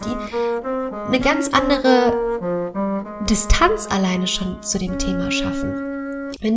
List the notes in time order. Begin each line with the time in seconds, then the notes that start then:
0.00 G#3
0.31 A#3
0.62 C4
0.90 G#3
1.19 C#4
1.52 C4
1.84 A#3
2.40 F3
2.74 G3
3.03 G#3
4.84 C#4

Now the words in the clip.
die eine ganz andere Distanz alleine schon zu dem Thema schaffen. Wenn